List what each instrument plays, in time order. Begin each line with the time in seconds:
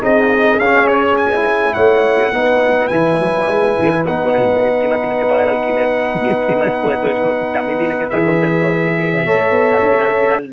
0.00 tuba C4, trombone D#4, horn G#4, trumpet D#5
0.57 tuba C#4, trumpet F5
0.64 trombone C#4
0.87 trumpet C#5
1.16 trumpet G#5
1.33 trombone E4
1.73 tuba A3, horn C#5, trumpet F#5
2.31 tuba B3, trombone D#4, horn B4
2.87 tuba E3, trombone E4, trumpet G#5
3.19 tuba F#3
3.47 tuba G#3
3.78 tuba E3
4.06 tuba B3, trombone D#4, trumpet F#5
8.09 tuba E3, trombone G#4, trumpet E5
9.25 tuba A3, trombone A4, horn C#5
9.50 tuba B3
9.82 tuba C#4